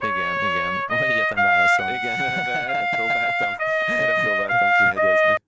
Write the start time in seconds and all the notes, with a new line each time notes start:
0.00 C#5
0.88 D#5
1.36 F5
1.79 F#5
2.68 F5
3.58 D#5
4.48 F5
4.95 D#5